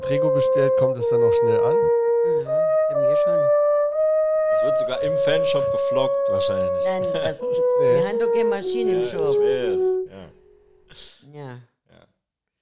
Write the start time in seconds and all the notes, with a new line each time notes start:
0.00 C5
0.98 A#4
2.45 D#5
2.94 D5
3.92 D#5
4.92 C#5
7.39 B4
8.09 A#4
8.61 F#4
9.13 G#4
9.59 F#4